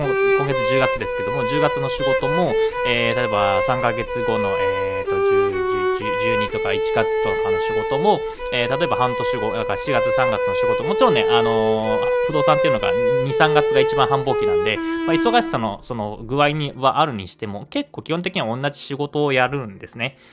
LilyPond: \new Staff \with { instrumentName = "violin" } { \time 4/4 \tempo 4 = 122 g'4 c''4 b'2 | c''8 b'8 a'8 b'8 c''2~ | c''16 b'2 g'4 fis'8.~ | fis'16 b'4 a'2~ a'8.~ |
a'4 b'2. | c''4 b'4 a'2 | b'4 c''4 b'4 a'4~ | a'4 gis'4 e'2 | }